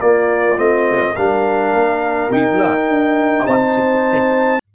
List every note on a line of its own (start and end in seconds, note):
0.00 0.56 A#3
0.00 0.57 A#3
0.00 1.16 F4
0.00 0.58 D5
0.56 1.15 A3
0.56 1.14 C4
0.56 1.15 D#5
1.15 1.73 G3
1.15 2.30 D4
1.15 3.45 A#4
1.15 2.31 F5
1.73 2.30 A#3
2.30 4.59 D#4
2.30 2.88 D#4
2.30 3.46 G5
2.88 3.46 D4
3.45 4.59 C4
3.45 4.59 C5
3.45 4.59 A5